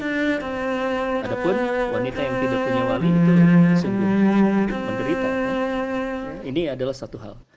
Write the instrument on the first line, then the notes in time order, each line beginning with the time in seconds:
cello
0.00 D4
0.41 C4
1.25 B3
2.15 C4
3.00 F3
3.83 G3
4.70 C4